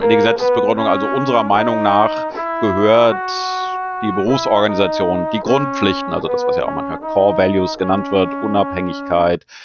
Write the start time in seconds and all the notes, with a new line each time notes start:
0.00 A#3
0.39 B3
0.75 C#4
1.56 D#4
2.35 E4
3.10 F#4
4.28 E4
4.67 D#4
5.46 C#4
6.25 B3
6.64 C#4
7.01 D#4
7.77 C#4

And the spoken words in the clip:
in die Gesetzesbegründung, also unserer Meinung nach gehört die Berufsorganisation, die Grundpflichten, also das, was ja auch manchmal Core Values genannt wird, Unabhängigkeit,